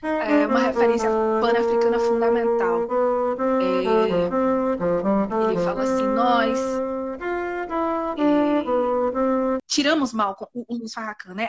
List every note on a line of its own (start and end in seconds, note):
0.02 0.26 D#4
0.27 0.47 D4
0.47 0.71 C4
0.74 0.97 A#3
0.97 1.44 A3
1.44 2.88 A#3
2.88 3.36 B3
3.37 3.84 C4
3.84 4.08 A3
4.09 4.29 F3
4.29 4.77 C4
4.79 5.02 F3
5.02 5.26 G3
5.29 5.53 A3
5.53 5.74 F3
5.74 7.18 C4
7.19 7.67 F4
7.68 8.16 E4
8.16 8.64 D4
8.64 9.12 B3
9.13 9.60 C4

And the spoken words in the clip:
É uma referência pan-africana fundamental. É, ele fala assim: nós é, tiramos Malcolm, o, o Farrakhan, né?